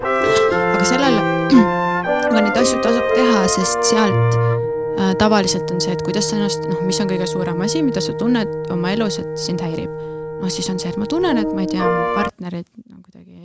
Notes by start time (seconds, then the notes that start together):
0.00 C4 G4 C5 E5
0.25 A3
0.50 F3 A4 F5
1.02 E3 G4 G5
1.53 F3 F4 A5
2.03 B3 D4 D5 G5
2.32 F5
2.52 G4 C5 D#5
2.59 C4
2.82 A#3
3.07 A3 F4
3.58 A#3 A#4 D5
4.09 A#2
4.59 D#3 D#4 G5
11.27 D#4
11.77 A#3 F4 D5